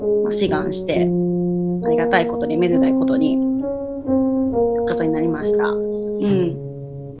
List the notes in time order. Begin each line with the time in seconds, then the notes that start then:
0.00 G#3
0.47 F#3
0.94 F3
1.82 A#3
2.71 C4
3.60 C#4
4.06 C4
4.52 A#3
5.40 G#3
6.29 C#3